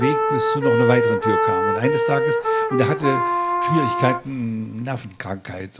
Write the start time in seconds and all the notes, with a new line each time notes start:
0.00 A4
0.61 A#4
1.21 A4
1.81 A#4
2.43 A4
2.69 G4
3.02 F4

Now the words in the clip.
Weg, bis zu noch einer weiteren Tür kam. Und eines Tages, und er hatte Schwierigkeiten, Nervenkrankheit.